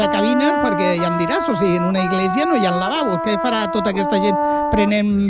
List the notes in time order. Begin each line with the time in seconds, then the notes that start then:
0.00 D4
0.97 E4
1.96 F#4
2.95 E4
3.96 D4